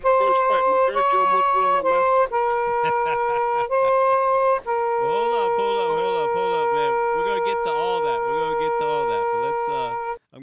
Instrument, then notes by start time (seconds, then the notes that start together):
saxophone
0.03 C5
0.92 C#5
1.82 C5
2.30 A#4
3.68 C5
4.65 A#4